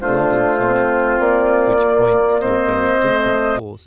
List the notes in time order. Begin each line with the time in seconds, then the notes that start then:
0.00 A3 D4 F4 C5
0.61 C4
1.19 A#3 D5
1.80 A#3
2.39 C4 C5 D#5
3.02 A3